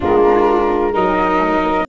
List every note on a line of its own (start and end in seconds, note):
0.00 0.94 G#3
0.00 0.93 D4
0.00 0.92 F4
0.00 0.94 A#4
0.92 1.85 F#3
0.92 1.85 D#4
0.92 1.85 A#4
0.92 1.85 D#5